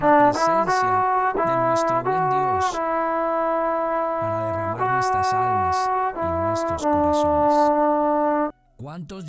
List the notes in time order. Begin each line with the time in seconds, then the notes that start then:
0.01 D4
0.34 E4
0.67 F#4
1.37 E4
2.05 F#4
2.73 E4
4.79 F#4
6.14 E4
6.80 D4